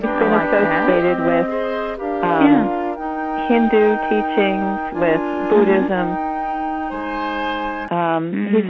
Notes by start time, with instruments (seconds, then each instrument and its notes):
0.00 bassoon B3, clarinet D4, oboe G4, flute D5
0.98 clarinet C4, bassoon C4, flute D#5
1.48 clarinet G#4, oboe C5
1.97 bassoon D4, clarinet G4, oboe A#4, flute F5
2.47 clarinet F4
2.95 clarinet D#4, bassoon D#4, flute G5
4.90 bassoon D4, clarinet F4, flute G#5
5.92 clarinet D#4, bassoon D#4, flute G5
6.89 bassoon G#3, oboe C5, flute G#5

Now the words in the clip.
He's I been like that. associated with um, Hindu teachings, with Buddhism. Um, He's Mm.